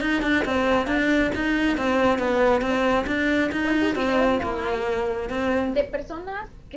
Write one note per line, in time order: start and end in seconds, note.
0.00 0.22 D#4
0.22 0.44 D4
0.45 0.87 C4
0.87 1.31 D4
1.34 1.77 D#4
1.77 2.18 C4
2.18 2.61 B3
2.61 3.05 C4
3.06 3.50 D4
3.52 3.95 D#4
3.95 4.39 C4
4.43 5.29 A#3
5.29 5.73 C4